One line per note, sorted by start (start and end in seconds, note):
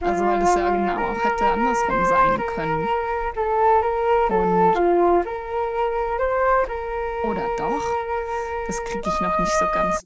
0.01 0.96 F4
0.97 1.89 A#4
1.89 2.37 C5
2.37 3.32 A#4
3.35 3.82 A4
3.82 4.29 A#4
4.30 4.75 A4
4.75 5.22 F4
5.25 6.18 A#4
6.18 6.66 C5
6.68 9.03 A#4
9.03 9.98 D#5